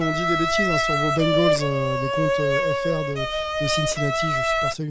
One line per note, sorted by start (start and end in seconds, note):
0.00 1.18 E5
1.18 1.58 D5
1.59 3.15 C#5
3.15 3.94 D#5
3.95 4.74 E5